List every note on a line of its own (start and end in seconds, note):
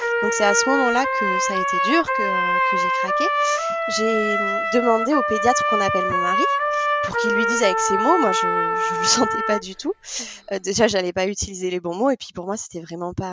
0.00 1.02 A#4
1.02 1.51 C5
1.51 2.02 C#5
2.07 3.06 C5
3.06 3.57 D5
3.57 5.10 E5
5.11 6.11 D5
6.11 6.59 C#5
6.59 7.10 D5
7.13 7.61 A#4
7.61 9.65 A4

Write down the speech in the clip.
Donc c'est à ce moment-là que ça a été dur, que, que j'ai craqué. J'ai mmh, demandé au pédiatre qu'on appelle mon mari pour qu'il lui dise avec ses mots. Moi, je ne le sentais pas du tout. Euh, déjà, j'allais pas utiliser les bons mots et puis pour moi, c'était vraiment pas